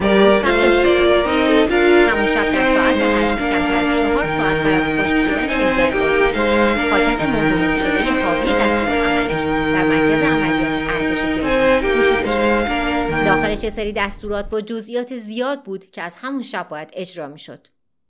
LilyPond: <<
  \new Staff \with { instrumentName = "violin" } { \time 4/4 \tempo 4 = 142 d''4 f''4 d''4 dis''4 | f''4 g''2 f''4~ | f''2 g''2~ | g''4 gis''4 g''4 f''4~ |
f''4 g''2. | f''2 g''2~ | g''2. gis''4 | g''4 f''2 g''4 | }
  \new Staff \with { instrumentName = "violin" } { \time 4/4 ais'4 c''4. ais'4 a'8 | ais'2 c''2 | ais'1~ | ais'4 c''4 g'4 c''4 |
ais'2. c''4~ | c''4 ais'2.~ | ais'2. c''4 | g'4 c''4 ais'2 | }
  \new Staff \with { instrumentName = "viola" } { \time 4/4 g'4 f'2 dis'4 | f'4 dis'2. | d'2 dis'2~ | dis'1 |
d'4 dis'2.~ | dis'4 d'4 dis'2~ | dis'1~ | dis'2 d'4 ais4 | }
  \new Staff \with { instrumentName = "cello" } { \time 4/4 g4 a4 ais4 c'4 | d'4 dis'4 c'4 gis4 | ais2 dis2 | dis'8 d'16 dis'16 c'4 ais4 gis4 |
ais4 dis4 dis'8 d'8 c'8 ais8 | gis4 ais4 dis2~ | dis2 dis'4 c'4 | ais4 gis4 ais4 dis4 | }
>>